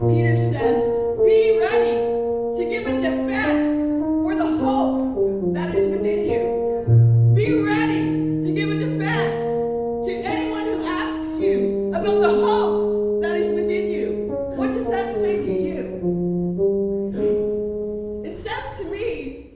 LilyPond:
\new Staff \with { instrumentName = "tuba" } { \time 4/4 \tempo 4 = 105 ais,4 ais4 a4 ais4~ | ais4 c'4 d'4 dis'4 | c'4 g8 f8 g8 gis8 ais4 | ais,4 dis2. |
ais2 dis'2 | g4 gis2.~ | gis4 cis'8 c'8 ais8 gis8 fis4 | f4 g4 gis2 | }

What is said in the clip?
Peter says, Be ready to give a defense for the hope that is within you. Yeah. Be ready to give a defense to anyone who asks you about the hope that is within you. What does that say to you? It says to me